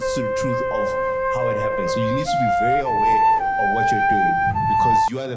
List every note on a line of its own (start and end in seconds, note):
0.00 2.25 C5
2.25 2.81 F5
2.84 3.39 A5
3.39 4.52 G5
4.53 5.08 A5